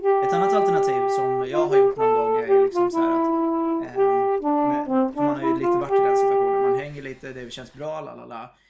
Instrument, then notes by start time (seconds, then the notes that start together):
saxophone
0.00 G4
1.48 F4
1.68 G4
1.96 A4
2.44 G4
2.70 F4
2.90 E4
3.93 G4
4.39 D4
4.86 C4
5.13 D4
5.38 E4
5.59 F4
5.87 G4